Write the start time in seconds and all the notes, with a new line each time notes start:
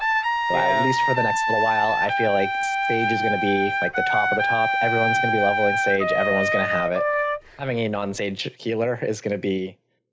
0.00 A5
0.23 A#5
1.15 A5
2.08 G5
3.93 F#5
4.38 G5
5.99 D#5
6.94 D5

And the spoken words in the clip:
So Yeah. at least for the next little while, I feel like Sage is going to be like the top of the top. Everyone's going to be leveling Sage. Everyone's going to have it. Having a non-Sage healer is going to be